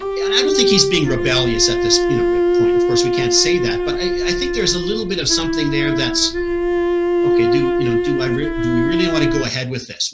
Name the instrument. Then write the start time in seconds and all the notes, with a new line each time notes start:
viola
0.00 G4
1.04 F4
5.28 E4
6.33 F4
8.42 E4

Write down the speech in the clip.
and I don't think he's being rebellious at this, you know, point. Of course, we can't say that, but I, I think there's a little bit of something there that's, okay. Do you know? Do I re- do we really want to go ahead with this?